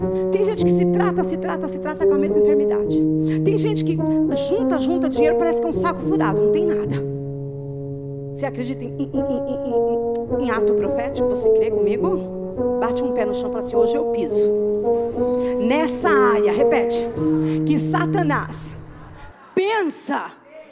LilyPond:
\new Staff \with { instrumentName = "tuba" } { \time 4/4 \tempo 4 = 105 fis4 f4 fis4. g8 | gis4 dis2 dis'8 cis'8 | c'4 ais4 fis8 dis8 gis4 | cis1 |
cis'4 ais4 b8 gis8 cis'8 b8 | a8 gis8 fis4 b2 | ais4 gis4 ais8 b4. | gis4 ais4 dis2 | }